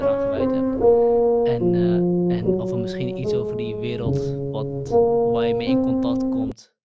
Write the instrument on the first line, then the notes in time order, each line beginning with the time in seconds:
tuba
0.00 C#4
0.38 C4
0.80 A#3
1.60 F3
2.44 F#3
3.23 G#3
4.05 C#3
4.90 A#3
5.66 C4